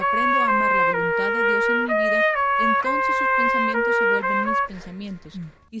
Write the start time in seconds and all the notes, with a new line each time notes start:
0.00 C#5
0.47 C5
0.93 A#4
1.88 D#5
2.34 C#5
2.83 C5
3.73 A#4
4.22 C5
4.44 C#5